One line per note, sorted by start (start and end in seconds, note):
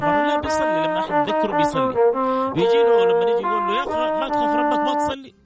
0.00 0.43 D4
0.44 1.08 D#4
1.08 1.28 D4
1.28 1.49 D#4
1.51 1.73 D4
1.73 1.93 C4
1.93 2.13 A#3
2.13 2.55 C4
2.57 3.42 A#3
3.42 3.85 F4
3.88 4.28 D#4
4.28 5.14 D4